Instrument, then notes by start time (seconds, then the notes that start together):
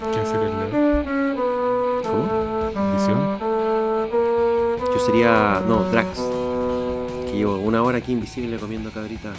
bassoon
0.00 A3
0.71 D4
1.04 C#4
1.35 B3
2.03 A3
2.74 G3
3.38 A3
4.10 A#3
4.78 B3
5.49 F#3
6.13 B2